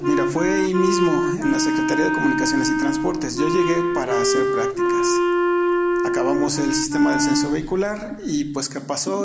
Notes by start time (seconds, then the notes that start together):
0.00 F4
0.32 D#4
0.70 F4
1.37 D#4
3.34 F4
4.06 G4
4.74 F4
6.51 D#4
6.87 D4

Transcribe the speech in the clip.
Mira, fue ahí mismo en la Secretaría de Comunicaciones y Transportes. Yo llegué para hacer prácticas. Acabamos el sistema del censo vehicular y pues ¿qué pasó?